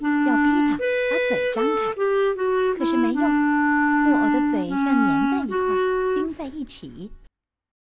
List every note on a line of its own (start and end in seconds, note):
0.00 0.78 D4
0.79 1.54 B4
1.54 1.93 A4
1.96 2.35 G4
2.35 2.74 F#4
2.76 3.12 E4
3.12 4.66 D4
4.66 5.44 C#4
5.48 6.26 F#4